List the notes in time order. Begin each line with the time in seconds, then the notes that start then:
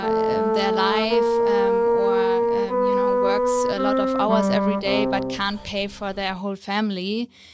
0.00 A3
1.08 A#3
2.67 B3
3.75 C4
4.27 G3
4.83 C3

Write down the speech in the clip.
um, their life um, or um, you know works a lot of hours every day but can't pay for their whole family.